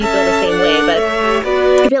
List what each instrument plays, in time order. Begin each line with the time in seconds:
0.00 cello C#4, viola A4, violin E5 A5
0.45 cello D4, violin D5 F#5
0.94 cello A3, violin C#5 E5
1.22 viola G4
1.43 cello B3, viola F#4, violin B4 D5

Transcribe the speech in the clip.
you feel the same way, but I feel